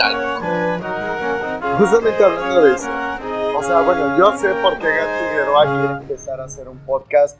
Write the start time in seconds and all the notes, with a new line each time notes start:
0.00 A#3 C#4 C#5 F#5
0.39 F3 D4 B4 G#5
0.79 F#3 D#4 A#4 F#5
0.99 G#3
1.20 A#3 C#4
1.40 C4 D#4
1.59 C#4 F4 G#4 F5
1.79 F#4 A#4
2.01 G#3 G#4 C5 D#5
2.38 C#4 C#5 F5
2.61 C5
2.79 A#3 C#4 A#4 F#5
3.16 C4 D#4 G#4 D#5
3.59 C#4 F5
4.19 C4
4.37 A#3 A#4 G5
4.79 G#3 D#4 C5 G#5
5.58 C#3 C#4 G#4 F5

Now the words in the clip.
algo, ¿no? Justamente hablando de eso. O sea, bueno, yo sé por qué Gat Figueroa quiere empezar a hacer un podcast,